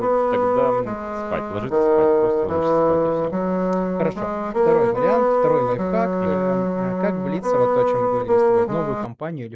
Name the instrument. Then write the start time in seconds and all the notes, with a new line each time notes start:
bassoon
0.00 B3
0.84 G#3
1.69 D#3
2.47 E3
3.31 F#3
4.15 G#3
4.53 A#3
4.94 B3
5.77 F#3
7.42 B3
8.27 A#3
8.66 G#3